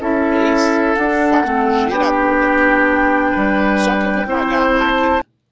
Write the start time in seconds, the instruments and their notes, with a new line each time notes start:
0.00 bassoon C#4, clarinet E4, oboe A4, flute E5
0.95 bassoon D4, clarinet D4, flute F#5
1.43 bassoon A3, clarinet C4
1.89 bassoon B3, clarinet D4, oboe G4, flute G5
3.31 bassoon G3, oboe B4
4.25 bassoon C4, clarinet E4, oboe C5
4.79 flute A5